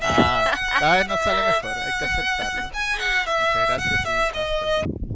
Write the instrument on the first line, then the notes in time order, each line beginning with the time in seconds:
violin
0.00 E5
0.54 F#5
1.08 E5
1.62 F#5
2.73 G#5
2.99 F#5
3.26 E5
3.78 F#5
4.04 E5
4.33 D#5